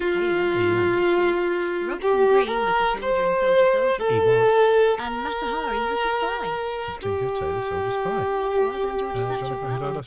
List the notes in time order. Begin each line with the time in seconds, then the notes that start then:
0.00 F4
2.02 G4
2.47 A#4
3.01 C5
3.99 A4
4.98 A#4
7.02 G4